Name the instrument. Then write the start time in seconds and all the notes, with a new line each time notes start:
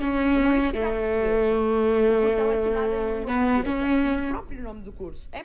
viola
0.00 C#4
0.74 A3
3.27 B3
3.65 C#4